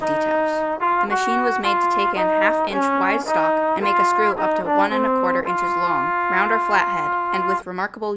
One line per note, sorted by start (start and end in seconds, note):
0.00 0.80 D#4
0.80 1.07 F4
1.10 1.64 F#4
1.64 2.16 F4
2.16 2.70 D#4
2.71 3.26 C#4
3.26 3.81 D#4
3.81 4.36 F4
4.37 4.64 D#4
4.65 4.89 D4
4.89 5.44 C4
5.44 7.62 F4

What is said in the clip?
details. The machine was made to take in half inch wide stock and make a screw up to one and a quarter inches long, round or flat head, and with remarkable